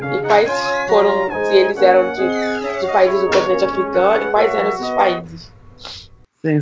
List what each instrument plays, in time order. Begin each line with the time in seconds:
0.00 tuba C#3, trombone C#4, horn G#4, trumpet F5
0.22 trombone D#4, trumpet F#5
0.43 tuba C#4, trombone F4, horn C#5, trumpet G#5
0.87 tuba F#3, trombone F#4, trumpet A#5
1.06 trombone F4
1.30 tuba G#3, trombone D#4, horn C5, trumpet G#5
1.74 tuba A#3, trombone C#4, horn C#5, trumpet F#5
2.16 tuba C4, trombone G#4, horn D#5
2.61 tuba C#4, horn C#5, trumpet E5
2.82 trombone F#4, trumpet D#5
3.05 trombone E4, horn G#4, trumpet C#5
3.26 tuba B3, trombone D#4
3.49 tuba A#3, trombone C#4, horn F#4
3.71 tuba G#3, horn G#4
3.93 tuba F#3, horn A#4, trumpet F#5
4.13 tuba G#3, horn B4
4.35 tuba A#3, trombone F#4, horn C#5, trumpet E5
4.56 tuba F#3, horn A#4
4.78 tuba B3, horn B4, trumpet D#5